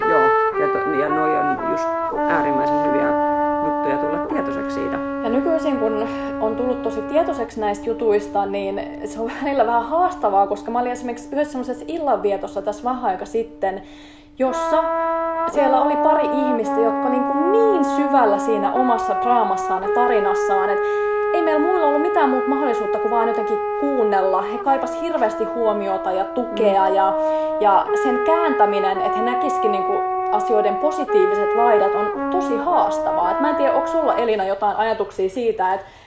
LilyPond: \new Staff \with { instrumentName = "trombone" } { \time 4/4 \tempo 4 = 56 a'8 g'8 fis'8 e'8 d'2 | cis'2. d'4~ | d'1~ | d'4. e'4 d'4 cis'8~ |
cis'4. fis'4 gis'4.~ | gis'2. e'4~ | e'4 dis'4 gis'4 fis'4~ | fis'4 gis'4 cis'8 dis'8 e'4 | }